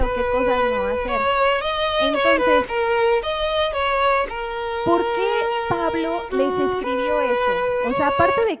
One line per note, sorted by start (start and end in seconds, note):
0.01 1.08 B4
1.08 1.61 C#5
1.61 2.14 D#5
2.14 2.37 C#5
2.37 2.64 B4
2.68 3.21 A#4
3.22 3.73 D#5
3.73 4.27 C#5
4.29 6.29 A#4
6.29 6.83 F#4
6.83 7.90 B4
7.90 8.43 C#5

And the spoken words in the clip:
o qué cosas no hacer. Entonces, ¿por qué Pablo les escribió eso? O sea, aparte de